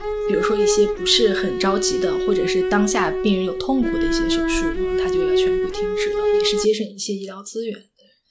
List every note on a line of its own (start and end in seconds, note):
0.00 0.95 G#4
0.96 3.81 F#4
3.81 4.75 E4
4.75 5.70 F#4
5.72 6.65 G#4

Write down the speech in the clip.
比如说一些不是很着急的，或者是当下病人有痛苦的一些手术，啊它就要全部停止了，也是节省一些医疗资源。